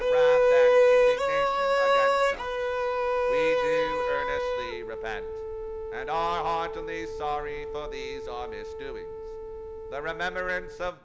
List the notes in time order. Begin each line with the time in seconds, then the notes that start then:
0.00 B4
1.18 C#5
2.37 B4
4.70 A4